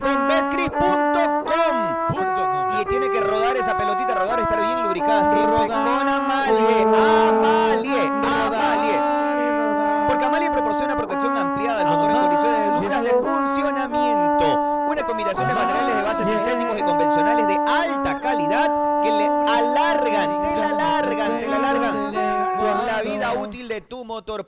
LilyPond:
\new Staff \with { instrumentName = "trombone" } { \time 4/4 \tempo 4 = 84 cis'4 d'4 e'4 fis'4 | g'4 fis'4 e'4 d'4 | cis'4 a2 cis'4 | d'2.~ d'8 cis'8~ |
cis'8 d'4. cis'16 b16 cis'4 d'8~ | d'4 e'8 fis'4 e'4 d'8~ | d'4 cis'8 d'2~ d'8~ | d'2 cis'4 fis'4 | }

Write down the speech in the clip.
con betcris.com. Punto com, Y tiene que rodar esa pelotita, rodar, estar bien lubricada siempre Rodar con Amalie. rodar. Amalie. Amalie. Rodar y rodar. Porque Amalie proporciona protección ampliada del motor en Amalie. condiciones duras de funcionamiento. Una combinación de materiales de base Amalie. sintéticos y convencionales de alta calidad que le alargan, te la alargan, te la alargan la vida útil de tu motor.